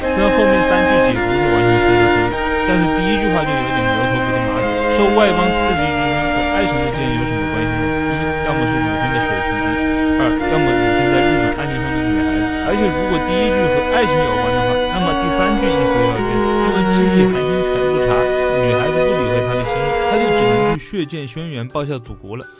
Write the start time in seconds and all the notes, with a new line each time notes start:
0.00 C4 D#4 C5 G#5
1.14 D4 F4 A#4 F5
2.31 D#4 G5
3.44 C4 C5
4.61 G#3 F5
5.75 A#3 D4 A#4
6.92 D#3 D#4 G5
9.22 D#4
10.38 D4 F4 F5
11.54 D#4 F#5
12.68 B3 B4
14.99 A#3 C#4 C#5
15.58 B4
16.14 G#3 F#4 A#4
16.73 F#3
17.31 B3 B4 D#5
19.62 A#3 G#4 F5
20.19 G#3